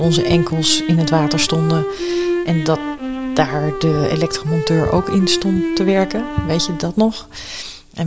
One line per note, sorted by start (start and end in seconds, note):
0.00 0.50 F4
0.50 0.98 D#4
0.98 1.46 D4
1.46 1.96 G4
1.98 2.46 F4
2.46 2.71 D#4
2.73 2.98 D4
2.98 3.47 C4
3.47 4.46 G4
4.46 4.95 A4
4.95 5.19 G4
5.19 5.44 F4
5.44 5.93 E4
5.95 6.94 D4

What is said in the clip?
onze enkels in het water stonden en dat daar de elektromonteur ook in stond te werken? Weet je dat nog? En